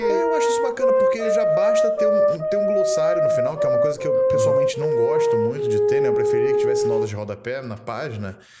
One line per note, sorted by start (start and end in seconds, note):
0.00 0.78 A#4
0.78 1.17 C5
1.18 1.97 D#5
1.97 2.36 D5
2.39 3.56 D#5
3.56 3.95 D5
3.97 4.74 C5
4.74 5.53 A#4
5.53 7.08 G#4